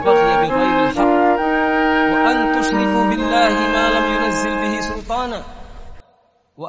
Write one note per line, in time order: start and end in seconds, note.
0.00 0.47 A#3
0.00 0.46 A#4
0.00 0.45 C#5
0.00 0.46 G5
0.46 0.92 C4
0.46 0.94 D#4
0.46 0.94 C5
0.46 0.91 G#5
0.94 1.38 D4
0.94 1.39 F4
0.94 3.17 A#4
0.94 1.36 F5
1.36 2.71 D#4
1.36 5.00 D#4
1.36 2.71 G5
2.71 3.16 G3
2.71 3.16 A#5
3.17 5.00 G#3
3.17 4.97 C5
3.17 5.00 G#5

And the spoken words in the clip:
baghya bighairi al-haqq wa an tushriku billahi ma lam yunazzil bihi sultana wa